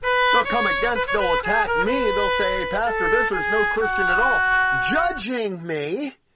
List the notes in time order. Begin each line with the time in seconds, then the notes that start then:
0.02 B4
0.44 C#5
0.94 B4
1.06 C#5
1.19 B4
1.43 G#4
1.66 A#4
1.85 B4
2.85 A4
3.32 G#4
3.79 F#4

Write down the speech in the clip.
They'll come against, they'll attack me, they'll say, hey, Pastor Visser's no Christian at all, judging me,